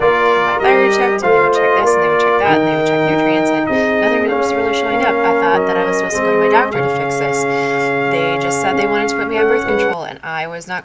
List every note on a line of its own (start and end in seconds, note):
0.00 0.59 A#3
0.00 0.61 F4
0.00 1.20 A#4
0.00 0.59 D5
0.59 1.21 G3
0.59 1.23 G4
0.59 1.20 D#5
1.20 1.82 A3
1.20 2.42 F4
1.20 1.82 C5
1.20 1.52 F5
1.54 1.84 D#5
1.82 2.43 A#3
1.82 3.66 A#4
1.82 2.44 D5
2.42 3.06 D#3
2.42 4.26 D#4
2.42 3.66 G5
3.06 3.67 D#4
3.66 4.28 C4
3.66 4.90 G#4
3.66 4.27 D#5
4.28 4.89 C#4
4.28 6.12 C#4
4.28 5.50 F5
4.90 5.51 A#3
4.90 6.09 A#4
5.51 6.12 F#3
5.51 6.71 D#5
6.09 6.73 C4
6.09 9.30 G#4
6.15 6.73 G#3
6.71 8.72 C#3
6.71 9.93 C#4
6.71 9.32 F5
8.72 9.32 C#4
9.32 9.62 A3
9.32 9.64 A4
9.32 9.93 F#5
9.65 9.93 G#3
9.65 9.93 B4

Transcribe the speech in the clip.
would have my thyroid checked and they would check this and they would check that and they would check nutrients and nothing was really showing up. I thought that I was supposed to go to my doctor to fix this. They just said they wanted to put me on birth control and I was not